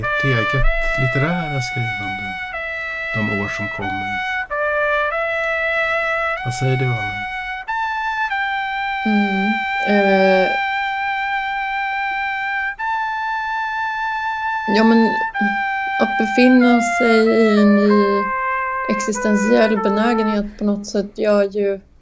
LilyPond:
\new Staff \with { instrumentName = "trumpet" } { \time 4/4 \tempo 4 = 94 d''4 e''4 fis''2 | e''2 fis''4 d''4 | e''2 fis''2 | a''4 g''2.~ |
g''1 | a''1 | g''2 f''4 e''8 d''8 | c''2 b'4 a'4 | }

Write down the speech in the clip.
ert eget litterära skrivande? de år som kommer. Vad säger du, Anna? Mm, eh, ja, men att befinna sig i en ny existentiell benägenhet på något sätt gör ju,